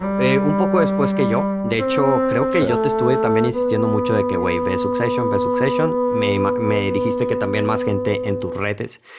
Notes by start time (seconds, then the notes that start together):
0.00 G3
1.77 C4
2.67 A3
3.51 B3